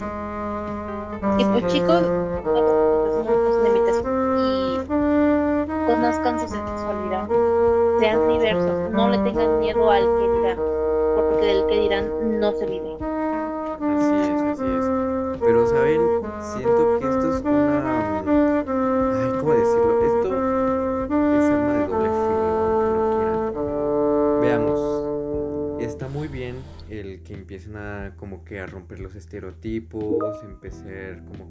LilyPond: \new Staff \with { instrumentName = "bassoon" } { \time 4/4 \tempo 4 = 74 gis4. g8 f4 dis4 | ais4 c'4 d'4 dis'4 | gis4 ais4 dis8 f8 g8 dis8 | ais4 dis2. |
dis'4 d'4 c'4 ais4 | gis8 ais8 c'8 d'8 dis'8 d'8 c'4 | ais4 c'4 d'4 a4~ | a4 d2. | }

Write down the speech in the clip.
y pues chicos, todos les hacemos una invitación y conozcan su sexualidad, sean diversos, no le tengan miedo al que dirán, porque del que dirán no se vive. Así es, así es. Pero saben, siento que esto es una... Mm, ay, ¿cómo decirlo? Esto es arma de doble filo, aunque no quieran. Veamos, está muy bien el que empiecen a como que a romper los estereotipos, empezar como